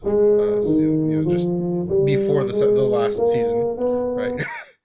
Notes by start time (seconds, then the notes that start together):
0.04 G#3
0.65 D#3
1.25 F3
1.88 G3
2.51 G#3
3.17 A#3
3.77 B3